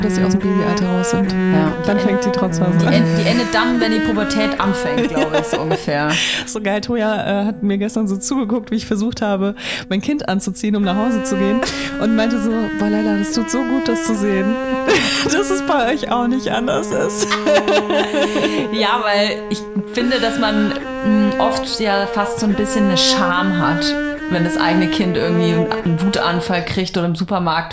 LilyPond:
\new Staff \with { instrumentName = "cello" } { \time 4/4 \tempo 4 = 72 fis8 gis8 ais8 fis8 b4 e4 | e'8 dis'8 cis'8 b8 ais4 b4~ | b1~ | b4 c'4 cis'4 dis'4 |
e'4 c'4 cis'4 gis4~ | gis1 | cis'4 c'4 ais4 c'4 | d'4 dis'4 a4 ais4 | }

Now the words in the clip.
dass sie aus dem Babyalter raus sind. ja, und Dann end- fängt die Trotzphase die, an. end, die endet dann, wenn die Pubertät anfängt, glaube ich, so ungefähr. So geil, Toja äh, hat mir gestern so zugeguckt, wie ich versucht habe, mein Kind anzuziehen, um nach Hause zu gehen und meinte so, boah Leila, das tut so gut, das zu sehen, dass es bei euch auch nicht anders ist. Ja, weil ich finde, dass man mh, oft ja fast so ein bisschen eine Scham hat, wenn das eigene Kind irgendwie einen Wutanfall kriegt oder im Supermarkt